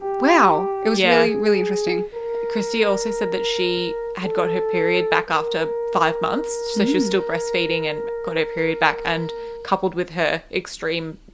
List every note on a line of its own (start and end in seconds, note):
0.00 1.03 G4
1.04 2.09 G#4
2.12 4.21 A#4
4.21 5.26 A4
5.27 9.74 A#4